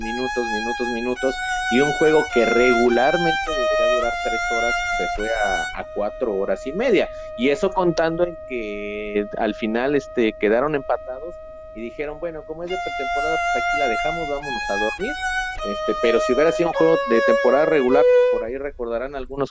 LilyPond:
\new Staff \with { instrumentName = "violin" } { \time 4/4 \tempo 4 = 104 gis''2 fis''2 | f''4 g''4 dis''4 f''4~ | f''4 fis''4 dis''2~ | dis''1~ |
dis''1~ | dis''2 f''2~ | f''4 gis''4 fis''4 dis''4~ | dis''4 cis''2 b'4 | }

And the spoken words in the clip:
minutos, minutos, minutos, y un juego que regularmente debería durar tres horas, pues, se fue a, a cuatro horas y media. Y eso contando en que al final este, quedaron empatados y dijeron, bueno, como es de pretemporada, pues aquí la dejamos, vámonos a dormir. Este, pero si hubiera sido un juego de temporada regular, pues por ahí recordarán algunos